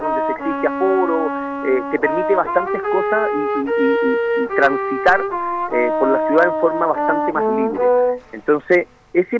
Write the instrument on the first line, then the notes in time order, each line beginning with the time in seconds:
trombone
0.00 D#4
0.38 C#4
2.03 D#4
2.45 F4
2.66 G4
2.83 G#4
3.66 A#4
4.49 G4
5.30 F4
5.70 D#4
6.94 D4
7.34 A3
7.76 B3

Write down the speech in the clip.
donde se exige aforo, eh, te permite bastantes cosas y, y- y- y- y transitar eh, por la ciudad en forma bastante más libre. Entonces, ese